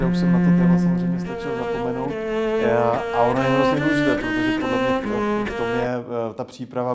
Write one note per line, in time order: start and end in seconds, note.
0.00 1.25 F3
1.25 2.09 A#3
2.09 2.93 A3
2.96 3.36 A#3
3.36 3.77 C4
3.77 4.19 D4
4.21 4.61 D#4
4.61 5.03 C4
5.04 5.46 G#3
5.49 5.87 A#3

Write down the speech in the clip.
Já už jsem na to téma samozřejmě stačil zapomenout. Eh, a ono je hrozně důležité, protože podle mě v, v tom je, eh, ta příprava